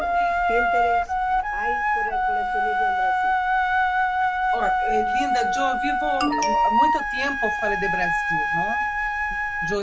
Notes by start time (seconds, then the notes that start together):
0.00 F5
1.06 F#5
1.42 G#5
2.09 F#5
6.29 A#5
6.97 G#5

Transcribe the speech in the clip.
nada. Sí. ¿Qué interés hay por el coleccionismo en Brasil? Oh, eh, Linda, eu vivo há muito tempo fora do Brasil, não? Eu